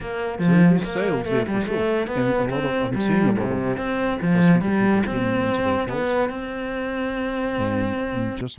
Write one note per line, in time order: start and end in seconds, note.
0.00 0.39 A#3
0.39 0.80 F3
0.84 1.25 A#3
1.25 1.46 A3
1.47 1.66 G3
1.66 2.07 A3
2.07 2.49 B3
2.49 2.91 C4
2.95 3.37 G3
3.38 3.77 C3
3.77 4.19 C4
4.21 4.61 F3
4.61 5.03 G3
5.06 5.88 C4
5.88 6.29 B3
6.29 8.39 C4